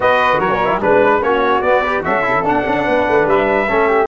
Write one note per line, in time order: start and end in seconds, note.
0.00 0.39 B3
0.00 0.59 F#4
0.00 0.39 B4
0.00 0.40 D#5
0.39 0.79 F#3
0.39 0.80 A#4
0.39 0.81 C#5
0.64 0.81 E4
0.81 1.22 G#3
0.81 1.21 D4
0.81 1.22 B4
0.81 1.23 B4
1.21 1.61 A#3
1.21 1.62 C#4
1.21 1.82 F#4
1.21 1.61 C#5
1.61 2.01 B3
1.61 1.85 B3
1.61 2.02 D5
1.82 2.03 G4
1.82 2.03 B4
2.03 2.43 C#4
2.03 2.22 F#4
2.03 2.87 A4
2.03 2.45 E5
2.22 2.43 E4
2.43 2.63 D4
2.43 3.67 D4
2.43 3.28 F#5
2.66 2.84 C#4
2.84 3.04 B3
2.84 3.68 B4
3.08 3.26 A3
3.26 3.67 G3
3.26 4.06 E5
3.67 4.06 A3
3.67 4.06 C#4
3.67 3.87 A4
3.87 4.06 G4